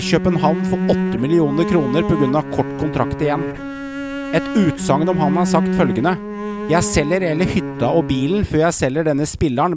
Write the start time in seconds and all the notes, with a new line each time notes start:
0.00 F#3
1.18 G#3
2.35 C#3
3.57 C#4
4.78 F#3
5.99 G#3
7.18 C#3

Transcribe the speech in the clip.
København for 8 millioner kroner pga. kort kontrakt igjen. Et utsagn om han har sagt følgende Jeg selger hele hytta og bilen før jeg selger denne spilleren,